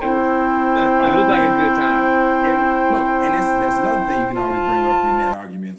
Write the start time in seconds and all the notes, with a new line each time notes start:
0.00 C4 E4 C5 G5
4.33 F4 A5